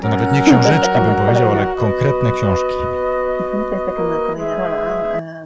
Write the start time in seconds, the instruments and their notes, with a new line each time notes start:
0.00 bassoon F#3, clarinet C#4, oboe A#4, flute F#5
0.90 clarinet F#4
1.75 bassoon B3, oboe B4, flute D#5
3.95 bassoon A#3
4.36 bassoon G#3, clarinet G#4, flute E5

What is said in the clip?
To nawet nie książeczki bym powiedział, kolejna... ale konkretne książki. Mhm, to jest taka moja kolejna rola